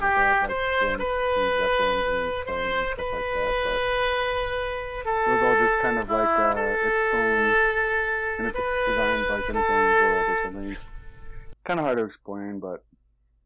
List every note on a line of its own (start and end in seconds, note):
0.00 0.48 G4
0.48 0.98 C5
0.98 2.46 B4
2.46 2.95 C5
2.97 5.05 B4
5.05 6.04 A4
6.07 6.55 E4
6.55 8.53 A4
8.54 9.53 B4
9.54 10.53 A4